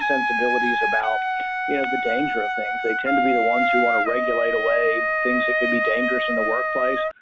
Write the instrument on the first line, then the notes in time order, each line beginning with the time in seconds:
trumpet
0.00 G#5
1.03 F#5
3.06 F5
4.05 D#5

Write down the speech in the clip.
sensibilities about, you know, the danger of things. They tend to be the ones who want to regulate away things that could be dangerous in the workplace